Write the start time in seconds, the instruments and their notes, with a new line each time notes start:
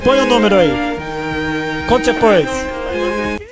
0.00 cello G#3, viola D#4, violin C5 G#5
0.39 violin F5
0.49 cello A#3, viola D4, violin A#4
0.97 cello D#3, viola D#4, violin G5
1.95 cello D#4
2.18 cello D4
2.43 cello C4, violin C5
2.69 cello A#3
2.90 cello G#3, viola F4, violin G#5
3.17 viola D#4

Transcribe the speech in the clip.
põe o número aí. Quanto você pôs? Põe você.